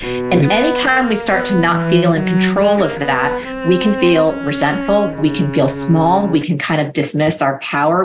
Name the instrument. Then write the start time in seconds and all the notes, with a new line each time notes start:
cello
0.02 B2
0.43 B3
0.87 A#3
1.30 B3
1.67 E3
2.15 F#3
2.58 G#3
2.80 A#3
3.00 B3
3.43 C4
4.27 C#4
5.13 C#3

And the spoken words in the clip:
And yep. anytime we start to not feel in control of that, we can feel resentful, we can feel small, we can kind of dismiss our power.